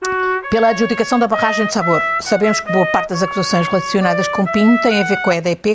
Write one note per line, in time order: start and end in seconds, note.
0.02 0.42 F#4
0.42 1.31 C#5
1.31 1.76 D#5
1.80 2.24 E5
2.25 2.43 F#5
2.43 2.65 E5
2.65 3.09 D#5
3.12 3.99 C#5
3.99 4.44 D5
4.45 4.89 E5
4.89 5.33 F#5